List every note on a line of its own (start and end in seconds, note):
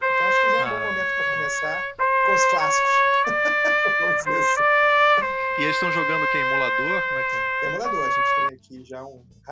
0.01 0.65 C5
0.65 1.95 C#5
1.99 2.59 C5
2.59 3.24 C#5
3.24 4.22 D5
4.26 4.56 C5
4.56 5.21 D5
5.21 7.82 C5
7.83 8.49 C#5